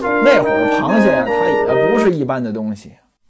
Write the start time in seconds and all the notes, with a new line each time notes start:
0.00 D4 F4 A#4 F5
0.42 D#4 G5
0.62 D4
0.84 C4 D#4 C5 G#5
1.25 A#3 D4 A#4 A#5
1.47 G#3
1.67 G3 D#4 D#5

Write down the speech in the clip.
那会儿螃蟹呀，它也不是一般的东西。